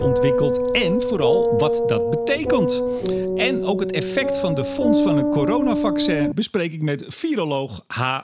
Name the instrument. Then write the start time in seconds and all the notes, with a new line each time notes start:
tuba
0.00 B3
1.17 A#3
2.45 B3
3.01 F#3
4.20 C#4
4.81 D4